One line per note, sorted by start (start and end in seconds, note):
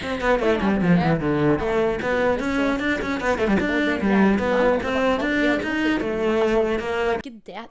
0.02 0.20 C4
0.20 0.39 B3
0.39 0.59 A3
0.61 0.81 G3
0.81 1.01 F3
1.02 1.20 E3
1.20 1.59 D3
1.59 1.99 A3
2.02 2.39 B3
2.39 2.79 C#4
2.79 2.99 D4
3.01 3.20 C#4
3.20 3.37 B3
3.37 3.47 A3
3.47 3.57 G3
3.60 4.00 D4
4.00 4.38 G3
4.38 4.78 B3
4.82 5.20 C4
5.20 5.60 D4
5.62 6.00 D#4
6.00 6.79 A3
6.79 7.19 A#3